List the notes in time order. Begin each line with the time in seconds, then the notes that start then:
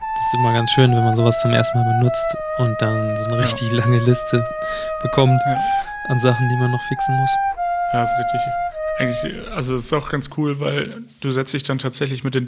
0.00 A5
0.56 G#5
0.86 F#5
1.17 E5
1.73 F#5
2.04 E5
2.33 D#5
3.48 C#5
4.07 D#5
5.24 F5
5.54 G5
5.84 G#5
6.96 G5
7.55 F5
8.71 D#5